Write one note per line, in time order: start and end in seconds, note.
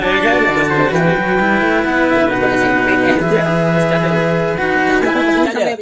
0.00 0.48 D4
0.00 1.38 F#4
0.00 0.69 D5
0.00 0.91 A5
0.48 0.91 D3
0.69 0.91 C5
0.91 1.14 E3
0.91 5.46 B4
0.91 1.84 G5
1.17 1.38 F#3
1.38 1.61 G3
1.38 2.28 E4
1.61 1.84 A3
1.84 2.25 B3
1.84 2.07 F#5
2.08 2.29 E5
2.25 3.16 B2
2.25 3.19 D#4
2.25 3.20 F#5
3.20 4.57 E3
3.20 4.56 G#4
3.20 4.56 E5
4.56 5.05 D#4
4.56 5.02 F#4
4.56 5.00 F#5
5.00 5.46 E4
5.00 5.45 G#5